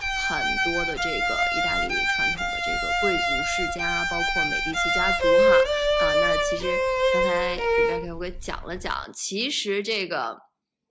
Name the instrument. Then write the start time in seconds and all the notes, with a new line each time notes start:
violin
0.00 G5
0.97 F5
1.89 G5
2.37 F5
3.78 G5
4.73 F5
5.20 C5
5.65 D5
6.62 C5
7.57 A#4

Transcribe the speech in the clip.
很多的这个意大利传统的这个贵族世家，包括美第奇家族哈啊。那其实刚才 Rebecca 我给讲了讲，其实这个。